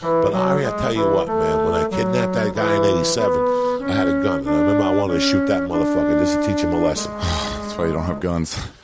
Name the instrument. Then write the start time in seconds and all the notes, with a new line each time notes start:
bassoon
0.01 E3
0.32 F#3
0.62 G#3
0.94 E3
1.26 A3
1.90 F#3
2.54 E3
3.16 B3
3.79 C#4
4.44 D4
5.06 C#4
5.71 D4
6.94 G#3